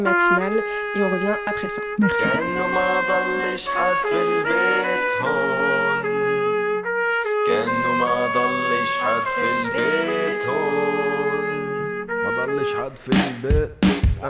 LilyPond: \new Staff \with { instrumentName = "trumpet" } { \time 4/4 \tempo 4 = 149 f'4 gis'2.~ | gis'4 ais'4 c''2~ | c''4 cis''4 gis'4 ais'4 | b'4 ais'2 gis'4~ |
gis'4 ais'4 gis'4 c''4 | cis''2. c''4 | ais'4 gis'2.~ | gis'2 ais'4 gis'4 | }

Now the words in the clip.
matinale et on revient après ça. Merci. كأنه ما ضلش حد في البيت هون. ما ضلش حد في البيت.